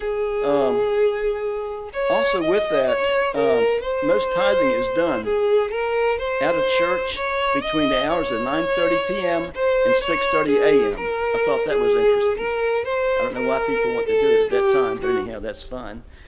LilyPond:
\new Staff \with { instrumentName = "violin" } { \time 4/4 \tempo 4 = 126 gis'1 | cis''4 dis''4 cis''4 ais'4 | c''2. gis'4 | ais'4 c''2 cis''4 |
dis''4 cis''2. | c''4 cis''4 gis'4 ais'4~ | ais'8 gis'4. ais'4 c''4 | ais'4. a'4 g'4 fis'8 | }